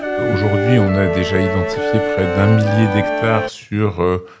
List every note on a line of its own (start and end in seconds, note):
0.00 0.87 D4
0.00 0.46 F#4
0.00 1.31 D5
0.00 0.87 F#5
0.46 0.89 G4
0.87 1.74 A3
0.87 2.59 A4
0.87 1.74 E5
1.31 1.74 C#5
1.75 2.19 D4
1.75 3.27 D5
1.75 2.62 F#5
2.20 2.61 C4
2.59 3.04 B3
2.59 3.45 D4
2.65 3.49 G5
3.05 3.48 A3
3.31 3.49 C5